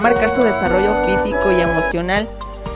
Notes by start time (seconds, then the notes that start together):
0.00 A#3 F#4 C#5 F#5
0.34 E4
0.64 B3 D4 B4
1.29 C#4 E4 G#5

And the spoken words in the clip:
marcar su desarrollo físico y emocional.